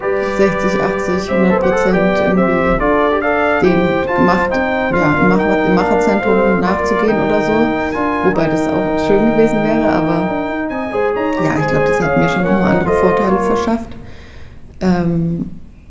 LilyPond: <<
  \new Staff \with { instrumentName = "trumpet" } { \time 4/4 \tempo 4 = 140 d''2. e''8. fis''16~ | fis''8 g''4 e''4 d''4 f''8~ | f''8 g''4 a''4 g''4 f''8~ | f''8 g''4 f''2 d''8~ |
d''8 g''2 gis''4 g''8~ | g''1~ | g''4 gis''4 ais''4 gis''4 | f''4 fis''4 dis''4 cis''4 | }
  \new Staff \with { instrumentName = "horn" } { \time 4/4 b'2. c''4~ | c''8 d''4 c''4 a'4 d''8~ | d''8 c''2.~ c''8 | ais'2~ ais'8 c''4 ais'8~ |
ais'1~ | ais'1~ | ais'4 dis''8 c''8 cis''4 c''4 | cis''2 c''4 ais'4 | }
  \new Staff \with { instrumentName = "trombone" } { \time 4/4 g'2.~ g'8 a'16 g'16 | a'8 g'2 f'8. g'16 a'8~ | a'8 g'4 f'4 dis'4 f'8~ | f'8 dis'4 d'4 c'4 f'8~ |
f'8 dis'2 f'4 dis'8~ | dis'1~ | dis'4. gis'4 g'8 gis'4~ | gis'4 cis'8 dis'8 f'2 | }
  \new Staff \with { instrumentName = "tuba" } { \time 4/4 g2. c'8 b8 | a8 b4 c'4 d'4.~ | d'8 e'4 f'4 c'4 d'8~ | d'8 dis'4 ais4 a4 ais8~ |
ais8 dis4 dis'4 d'4 dis'8~ | dis'8 dis2 dis'4. | d'8 dis'8 c'8 gis8 dis'4 gis4 | cis'4 ais4 a4 ais4 | }
>>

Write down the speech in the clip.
60, 80, 100 Prozent irgendwie den gemacht, ja, im, Macher, im Macherzentrum nachzugehen oder so. Wobei das auch schön gewesen wäre, aber ja, ich glaube, das hat mir schon nochmal andere Vorteile verschafft. Ähm,